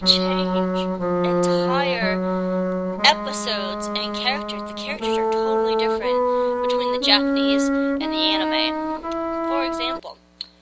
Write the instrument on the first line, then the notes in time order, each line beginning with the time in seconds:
bassoon
0.01 F#3
0.98 F3
2.00 F#3
2.97 G#3
5.00 A3
6.00 B3
7.00 C#4
8.00 D#4
9.02 E4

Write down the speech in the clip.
change entire episodes and characters. The characters are totally different between the Japanese and the anime. For example,